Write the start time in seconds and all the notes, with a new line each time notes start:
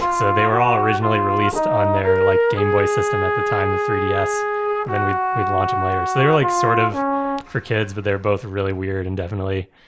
0.00 F4
0.51 F#4
1.02 F4
1.54 D#4
2.03 A#4
2.56 G#4
4.87 F#4
6.41 F4
6.92 C#4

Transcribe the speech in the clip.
So they were all originally released on their like Game Boy system at the time, the 3DS. But then we'd we'd launch them later. So they were like sort of for kids, but they're both really weird and definitely